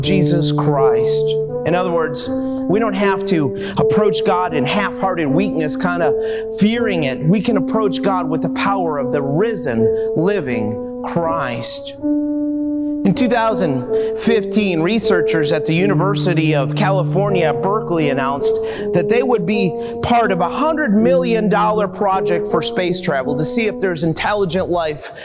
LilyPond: \new Staff \with { instrumentName = "tuba" } { \time 4/4 \tempo 4 = 80 d4 a4 b4 c'4 | g4 a4 b4 c'4 | a4 b4 c'2 | b4 a4 b4 cis'4 |
d'4. cis'8 b8 a8 g4 | a4 d2 ais4 | b8 a8 gis4 ais4 b4 | f4 fis8 gis8 ais8 fis8 b4 | }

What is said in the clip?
Jesus Christ. In other words, we don't have to approach God in half-hearted weakness, kind of fearing it. We can approach God with the power of the risen, living Christ. In 2015, researchers at the University of California, Berkeley announced that they would be part of a $100 million project for space travel to see if there's intelligent life